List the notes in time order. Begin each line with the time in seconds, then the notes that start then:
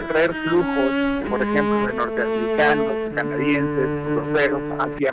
0.00 E4
0.31 D#4
0.58 C#4
1.27 G#3
1.89 A3
3.10 D3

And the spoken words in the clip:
atraer flujos, por ejemplo, de norteamericanos, de canadienses, de europeos hacia